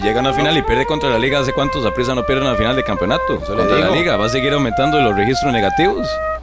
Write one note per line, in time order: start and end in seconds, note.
0.00 0.63 G4
0.63 0.82 A4
0.82 1.25 A#4
1.28 2.13 C5
2.15 2.95 D5
2.95 3.38 C5
3.40 3.81 D5
3.81 4.66 D#5
4.69 5.09 F5
5.09 5.30 G5
5.32 5.51 F5
5.51 5.93 G5
5.95 6.38 D#5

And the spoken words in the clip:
si llegan a la final y pierde contra la liga, ¿hace cuánto Saprissa no pierde una final de campeonato? Contra la liga, va a seguir aumentando los registros negativos